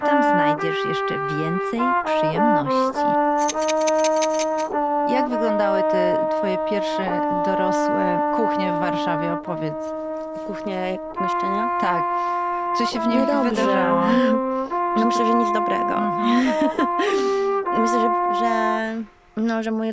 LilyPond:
\new Staff \with { instrumentName = "trombone" } { \time 4/4 \tempo 4 = 102 d'4 g'2 f'8 dis'8 | d'8 c'8 d'4 dis'2 | d'4 dis'2. | d'1 |
dis'2. f'4~ | f'2 e'4 c'4~ | c'4 f'2. | dis'8 f'8 g'4 f'2 | }